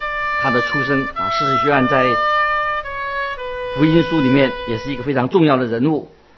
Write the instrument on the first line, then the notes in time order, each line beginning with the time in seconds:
oboe
0.00 D5
1.15 E5
1.71 D5
2.83 C#5
3.37 B4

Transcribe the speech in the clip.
他的出生啊，四喜约翰在福音书里面也是一个非常重要的人物。